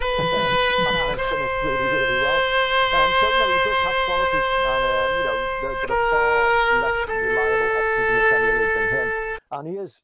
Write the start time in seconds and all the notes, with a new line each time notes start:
0.00 B4
1.17 C5
5.89 A#4
7.07 A4